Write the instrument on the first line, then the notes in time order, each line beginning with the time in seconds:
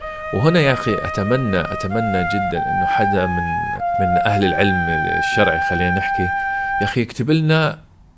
flute
0.00 D#5
1.89 F5
2.53 G5
3.14 G#5
3.78 F5
4.40 G5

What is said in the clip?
وهنا يا أخي أتمنى أتمنى جدا أنه حدا من من أهل العلم الشرعي خلينا نحكي يا أخي اكتب لنا